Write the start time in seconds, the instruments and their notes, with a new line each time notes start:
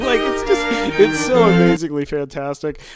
0.00 cello D#4, viola G4, violin A#4 D#5
0.44 cello A#3, viola D4, violin F5
0.87 cello D#3, viola D#4, violin G5
1.14 viola D4
1.31 cello F3, viola C4, violin A4 F5